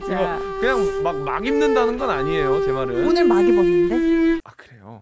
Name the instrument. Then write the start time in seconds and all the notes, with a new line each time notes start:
viola
0.00 G4
1.45 A4
1.98 G4
2.94 F4
3.91 E4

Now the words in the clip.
자, 그냥 막 막 입는다는 건 아니에요. 제 말은. 오늘 막 입었는데? 아 그래요.